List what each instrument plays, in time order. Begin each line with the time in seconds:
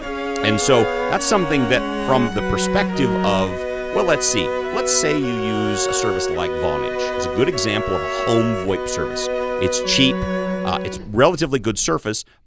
0.00 cello C#4, viola G#4, violin C#5 F5
0.58 cello B3
1.15 cello A#3, viola C#4, violin F#5
1.74 cello G#3
2.31 cello F#3, viola F#4, violin B4
2.88 violin A#4 D#5
3.47 cello B3, violin B4
4.63 violin E5
5.19 cello A#3, violin C#5 F#5
6.35 cello B3, violin B4 D#5
7.51 cello A#3, violin C#5 E5
8.68 cello B3, violin B4 D#5
9.82 cello F#3, violin C#5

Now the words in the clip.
And so that's something that, from the perspective of, well, let's see, let's say you use a service like Vonage, is a good example of a home VoIP service. It's cheap, uh, it's relatively good surface,